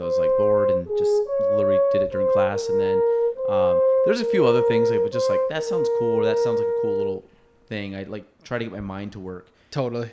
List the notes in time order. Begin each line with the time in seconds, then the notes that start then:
0.00 C5
0.85 G#4
1.25 C#5
2.10 C5
2.51 A#4
3.36 C5
4.18 A#4
5.11 C5
5.56 A#4